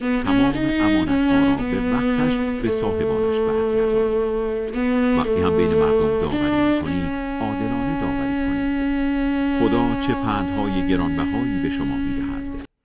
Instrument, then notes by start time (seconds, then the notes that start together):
viola
0.00 B3
0.26 C#4
0.54 D#4
1.06 C#4
1.58 B3
2.65 A3
4.73 B3
5.25 A3
6.31 D4
6.85 C#4